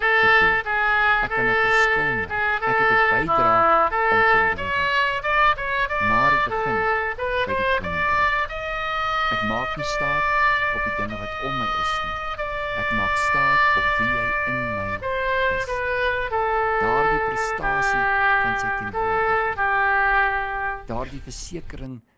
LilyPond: \new Staff \with { instrumentName = "oboe" } { \time 4/4 \tempo 4 = 92 a'4 gis'4 a'4. gis'8 | a'4 e'4 a'4 cis''4 | d''8 cis''8 d''4 a'4 b'8 c''8 | d''4 dis''2 d''4~ |
d''4 dis''2 d''4~ | d''2. c''4 | b'4 a'2 g'4~ | g'4 a'4 g'2 | }